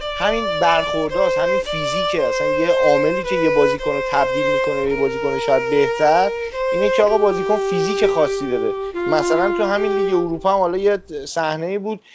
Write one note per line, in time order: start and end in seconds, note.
0.00 1.08 D5
1.09 1.63 C5
1.65 2.17 D5
2.17 3.23 C5
3.23 3.77 B4
3.78 4.86 C5
4.89 6.51 A#4
6.52 7.06 C5
7.08 8.93 G4
8.93 9.74 F4
9.75 10.29 G4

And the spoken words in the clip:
همین برخورداست همین فیزیکه. اصلا یه عاملی که یه بازیکن رو تبدیل می‌کنه به یه بازیکن شاید بهتر اینه که آقا بازیکن فیزیک خاصی داره. مثلا تو همین لیگ اروپا هم حالا یه صحنه بود